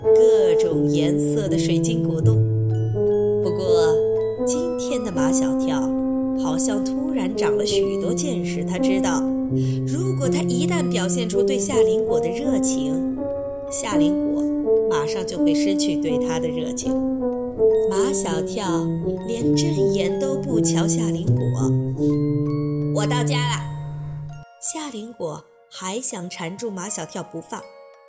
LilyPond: \new Staff \with { instrumentName = "tuba" } { \time 4/4 \tempo 4 = 82 a4 d4 e4 a,4 | gis4 a4 b4 c'4~ | c'2 gis8 g8 f4 | c'4 c4 f4. g8 |
a8 ais8 c'4 cis'4 d'4 | a4 d'4 b4 c'8 b8 | a8 g8 fis8 e8 fis8 d8 g4 | e4 b,8 c8 d2 | }